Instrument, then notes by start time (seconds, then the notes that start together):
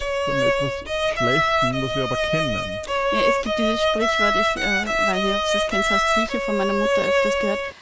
violin
0.00 C#5
0.85 D#5
1.16 E5
1.72 D#5
2.87 C#5
3.45 D#5
4.00 E5
4.56 F#5
4.86 E5
5.13 D#5
5.71 E5
6.29 C#5